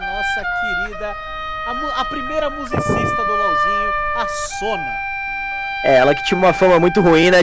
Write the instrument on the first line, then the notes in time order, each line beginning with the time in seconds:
oboe
0.00 G5
0.42 F5
0.91 D#5
2.69 D5
4.49 G5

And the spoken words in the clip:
nossa querida, a, a primeira musicista do LoLzinho, a Sona. É, ela que tinha uma fama muito ruim, né,